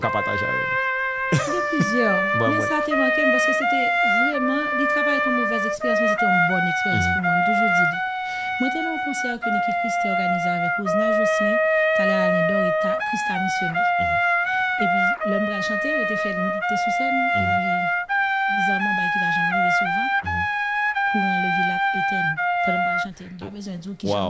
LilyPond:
\new Staff \with { instrumentName = "trumpet" } { \time 4/4 \tempo 4 = 83 c''2 d''2 | dis''4 f''4 d''2 | dis''8 f''8 fis''4 f''4 fis''4~ | fis''4 f''2 dis''4~ |
dis''2 gis''8 fis''8 f''4 | fis''8 f''8 dis''2 f''4~ | f''4 g''4 gis''4 f''8 g''8 | gis''4 g''2 f''4 | }